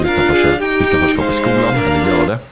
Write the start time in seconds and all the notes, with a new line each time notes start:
0.00 D4 F4 F5
0.07 A#4
0.32 G#4
0.58 D#4 G4 G5
1.15 G#3 C5 F5
1.74 A#3 D4 A#4
2.02 F4